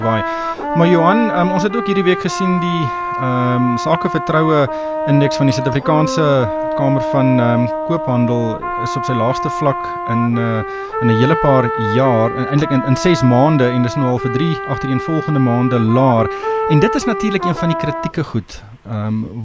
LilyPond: \new Staff \with { instrumentName = "trombone" } { \time 4/4 \tempo 4 = 106 e'4 d'2 g'4 | f'1~ | f'16 dis'2 c'4 dis'8.~ | dis'2.~ dis'16 f'8.~ |
f'2~ f'16 g'4 a'8.~ | a'4~ a'16 g'4 e'4.~ e'16~ | e'4 g'2. | f'8 g'8 a'4 g'8. f'16 e'4 | }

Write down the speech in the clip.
waai. Maar Johan, um, ons het ook hierdie week gesien die ehm um, sakevertroue indeks van die Suid-Afrikaanse Kamer van ehm um, Koophandel is op sy laagste vlak in uh, in 'n hele paar jaar, eintlik in in 6 maande en dis nou al vir 3 agtereenvolgende maande laer. En dit is natuurlik een van die kritieke goed ehm um,